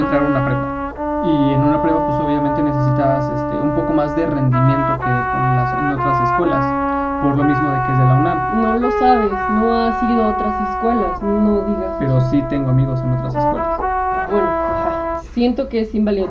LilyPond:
\new Staff \with { instrumentName = "trombone" } { \time 4/4 \tempo 4 = 126 cis'2 d'2~ | d'1~ | d'4. e'4 fis'4.~ | fis'8 f'4 cis'2 fis'8~ |
fis'2~ fis'8 gis'4 fis'8~ | fis'2.~ fis'8 e'8~ | e'1 | d'8 e'8 fis'4 e'2 | }